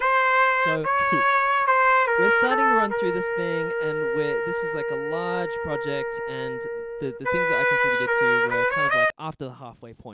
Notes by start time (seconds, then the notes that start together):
0.00 C5
0.84 C#5
1.66 C5
2.07 A#4
2.50 A4
2.90 A#4
7.24 B4
8.07 A#4
8.50 B4
8.70 C#5
8.90 D#5